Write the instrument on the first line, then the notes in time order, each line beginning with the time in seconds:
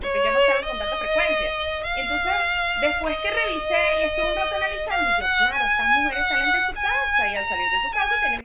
violin
0.03 C#5
0.62 D#5
1.83 F5
3.06 D#5
4.90 F5
5.21 F#5
5.52 G#5
6.11 F#5
6.75 G#5
7.35 A#5
7.92 G#5